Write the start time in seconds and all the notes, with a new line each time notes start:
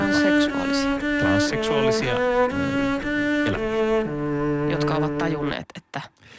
0.00 D4
0.49 C#4
1.00 D4
1.49 A3
2.05 B3
2.50 C#4
3.02 D4
3.55 A3
4.05 D3